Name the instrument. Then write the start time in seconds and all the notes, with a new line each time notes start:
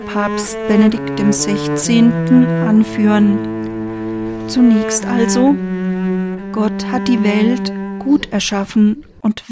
cello
0.00 G#3
0.46 A3
0.93 C#3
1.38 D3
1.84 E3
2.74 A2
4.56 A3
5.00 G3
5.48 F#3
6.37 G3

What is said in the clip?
Papst Benedikt XVI. anführen. Zunächst also, Gott hat die Welt gut erschaffen und